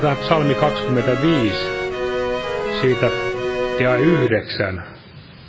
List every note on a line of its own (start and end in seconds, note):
0.00 0.98 G#3
0.00 1.44 G#4
0.00 0.94 C5
0.00 0.95 D#5
0.94 1.21 C#4
0.94 1.89 C#5
0.94 1.45 E5
1.21 1.45 B3
1.44 1.93 A#3
1.44 2.39 F#4
1.44 1.90 F#5
1.90 2.40 B3
1.90 2.89 B4
1.90 2.61 D#5
2.40 2.64 A#3
2.40 2.90 G#4
2.64 2.88 G#3
2.64 2.88 E5
2.88 3.32 A#3
2.88 3.85 F#4
2.88 3.33 C#5
2.88 3.36 F#5
3.32 4.03 B3
3.32 3.81 B4
3.32 3.84 D#5
3.82 4.28 D#4
3.82 4.28 F#4
3.82 4.28 B4
4.05 4.28 A3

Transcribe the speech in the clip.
tähän psalmi 25, siitä ja 9.